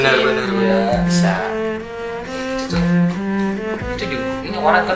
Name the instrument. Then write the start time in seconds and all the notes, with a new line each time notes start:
cello
0.00 A3
0.43 G3
0.91 F3
1.36 A3
1.80 A#3
2.26 C4
2.69 F3
3.15 G3
3.57 A3
3.80 B3
4.00 C4
4.47 G#3